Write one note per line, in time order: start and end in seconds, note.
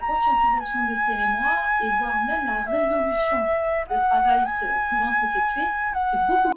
0.00 0.59 A#5
0.59 2.66 G#5
2.66 3.85 E5
3.87 4.44 F#5
4.44 5.93 G#5
5.93 6.52 F#5